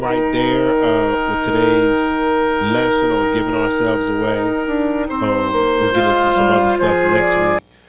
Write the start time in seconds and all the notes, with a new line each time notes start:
0.00 D#3 D#4 A#4 G5
4.23 D#4
4.66 D4
5.09 C4 C5
5.51 A#3
5.91 G#3 F4 F5
6.34 G3
6.78 F3 G#4 C5
7.19 D5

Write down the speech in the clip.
right there uh, with today's lesson on giving ourselves away. Um, we'll get into some other stuff next week.